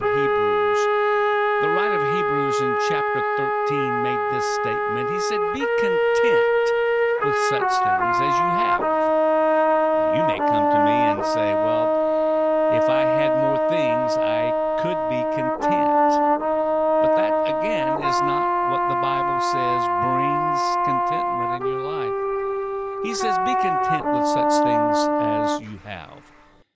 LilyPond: \new Staff \with { instrumentName = "trombone" } { \time 4/4 \tempo 4 = 75 gis'1~ | gis'2. ais'4~ | ais'4 gis'8 fis'8 f'4 dis'4~ | dis'4 d'4 dis'2~ |
dis'2.~ dis'8 d'8~ | d'8 dis'2 f'4.~ | f'2. g'4~ | g'4 fis'4 d'2 | }